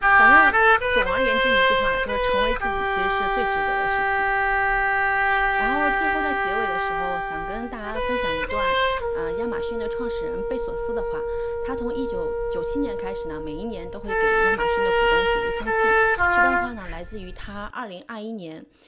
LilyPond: \new Staff \with { instrumentName = "oboe" } { \time 4/4 \tempo 4 = 115 g'4 a'8 b'8 c''2 | b'4 g'2.~ | g'1~ | g'2.~ g'16 b'8.~ |
b'16 c''4 ais'2~ ais'8.~ | ais'1~ | ais'2. a'4 | ais'2 a'4 f'4 | }